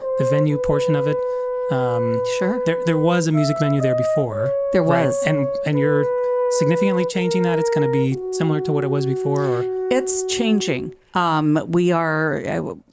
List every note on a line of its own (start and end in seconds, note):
0.00 0.48 C5
0.48 3.33 B4
3.33 3.79 E5
3.79 4.27 D#5
4.29 5.71 C#5
5.71 7.13 B4
7.13 8.09 A#4
8.10 10.96 F#4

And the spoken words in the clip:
the venue portion of it. Um, Sure. there there was a music venue there before. There right? was. and and you're significantly changing that. It's going to be similar to what it was before, or It's changing. Um, we are uh,